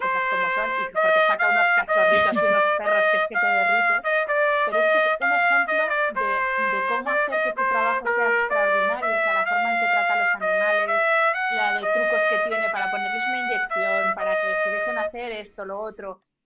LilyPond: \new Staff \with { instrumentName = "trumpet" } { \time 4/4 \tempo 4 = 127 c''2 dis''4 f''4 | dis''4 d''4 dis''4 f''4~ | f''8 dis''8 d''4 dis''4 f''4 | dis''8 d''8 c''2 d''8 dis''8 |
c''4 ais'4 d''4 e''4 | f''2 dis''4 e''4 | fis''4 dis''4. e''8 fis''4~ | fis''4 e''4 dis''2 | }